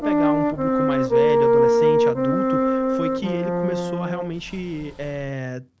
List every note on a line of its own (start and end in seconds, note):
0.00 0.54 D4
0.56 1.09 C4
1.09 2.13 A#3
2.13 3.20 C4
3.21 4.29 F3